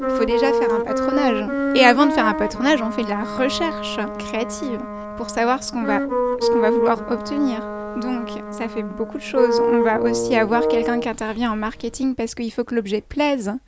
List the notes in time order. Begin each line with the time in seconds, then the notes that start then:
0.00 C4
0.28 A#3
0.87 C4
1.46 C#4
1.97 D#4
2.53 G#3
5.80 C#4
6.08 B3
6.39 A#3
6.94 G#3
9.34 A#3
9.91 A#2
10.50 D#3